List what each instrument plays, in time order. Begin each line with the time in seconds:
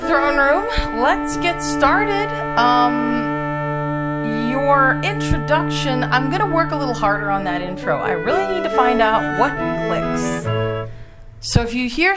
0.00 tuba C#4, viola E4, trumpet A4, clarinet E5
0.43 tuba D4, viola D4, clarinet F#5
1.31 tuba D3
7.37 tuba D4
7.60 tuba C#4
7.82 tuba B3, trumpet B4
8.02 tuba A3
8.26 tuba G3, clarinet E5
8.69 tuba A3, viola C#4, trumpet A4
9.12 tuba D3, viola D4, clarinet F#5
9.34 viola C#4
9.55 tuba E3, viola B3, clarinet E5
9.81 viola A3
10.01 viola B3, trumpet G#4
10.21 clarinet D5
10.42 tuba A2, viola A3, trumpet E4, clarinet C#5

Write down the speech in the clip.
throne room. Let's get started. Um, your introduction, I'm going to work a little harder on that intro. I really need to find out what clicks. So if you hear